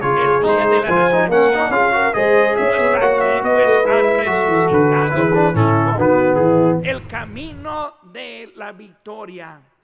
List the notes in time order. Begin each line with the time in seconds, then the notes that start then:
0.00 C#3 F4 G#4 C#5
0.42 G#3 D#4 C5
0.84 F3 F4 C5 G#5
1.11 D#4
1.28 A#3 C#4 A#4 F#5
1.54 D#4
1.70 C#4 F4 G#4 F5
1.92 F#4 A#4
2.13 G#3 G#4 C5 D#5
2.56 C#4 C#5 E5
2.78 B3
3.00 A#3 F#4 F#5
3.20 E5
3.40 B3 B4 D#5
3.64 A3
3.84 G#3 E4 E5
4.26 F#3 F#4 A4
4.47 E3
4.70 D3 B4
5.10 E3 E4 G#4
5.34 D4
5.53 A2 C#4 E4 A4
5.97 D#3 B3 F#4 B4
6.35 E3 G#4
6.41 E4